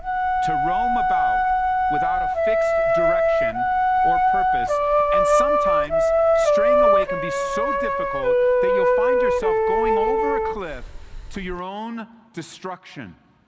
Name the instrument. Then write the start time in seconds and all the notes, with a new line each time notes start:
flute
0.00 F#5
2.34 E5
3.52 F#5
4.67 D5
5.89 E5
6.45 D5
7.06 C#5
8.22 B4
9.41 A4